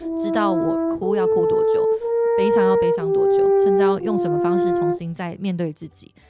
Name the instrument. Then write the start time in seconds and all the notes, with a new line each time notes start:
horn
0.00 E4
1.01 A4
2.00 A#4
2.98 G4
3.99 F4